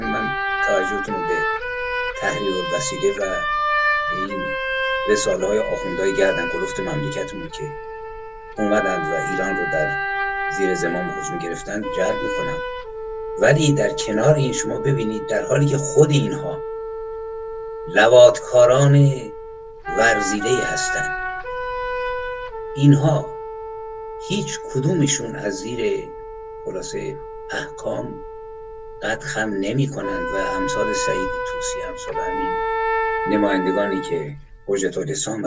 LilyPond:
\new Staff \with { instrumentName = "oboe" } { \time 4/4 \tempo 4 = 56 g'4 a'8 b'8 c''4 d''4 | c''4 b'2 a'4 | g'2. b'4 | a'1~ |
a'2~ a'8 g'8 fis'4 | b'4 a'2.~ | a'1 | b'2 a'2 | }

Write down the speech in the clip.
من توجهتون رو به تحریر الوسیله و این رساله های آخوندهای گردن کلفت مملکتمون که اومدند و ایران رو در زیر زمان خودشون گرفتن جلب می‌کنم. ولی در کنار این شما ببینید در حالی که خود اینها لواتکاران ورزیده هستند. اینها هیچ کدومشون از زیر خلاصه احکام قد خم نمی کنند و امثال سعید توسی امثال همین نمایندگانی که حجت الاسلام